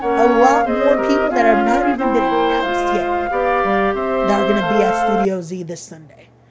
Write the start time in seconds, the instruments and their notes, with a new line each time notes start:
0.00 bassoon A#3, clarinet C#4, oboe C#5, flute F#5
0.34 flute F5
0.64 bassoon C4, clarinet G#4, oboe C5, flute D#5
0.97 clarinet G4, oboe A#4
1.29 bassoon C#4, clarinet F4, oboe G#4, flute F5
1.65 oboe A#4
1.81 oboe G#4
1.97 bassoon C4, clarinet E4, oboe C5, flute G5
2.29 bassoon A#3
2.62 bassoon G#3, clarinet F4, flute F5
3.30 bassoon B3, clarinet G4, oboe D5
3.64 bassoon G3
3.94 bassoon C4, oboe C5, flute E5
4.60 bassoon A3, clarinet A4, flute F5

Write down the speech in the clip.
a lot more people that have not even been announced yet that are going to be at Studio Z this Sunday.